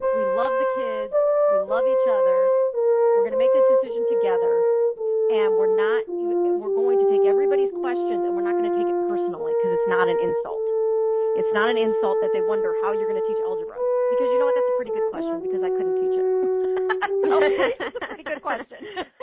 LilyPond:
\new Staff \with { instrumentName = "horn" } { \time 4/4 \tempo 4 = 109 c''2 d''4 c''4~ | c''4 ais'4 c''4 ais'4~ | ais'4 a'2 f'4 | g'2 f'2~ |
f'4 ais'2 a'4~ | a'1~ | a'4 b'2 a'8 e'8 | fis'2. g'4 | }